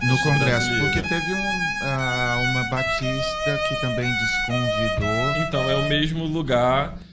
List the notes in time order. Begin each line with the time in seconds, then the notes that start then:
0.00 G#5
0.52 F#5
1.03 G#5
1.97 F#5
2.76 E5
3.01 D#5
4.01 F#5
4.49 D#5
5.01 E5
5.52 D#5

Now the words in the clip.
No Congresso, Brasileira. porque teve um, uh, uma batista que também desconvidou. Então, é o mesmo lugar,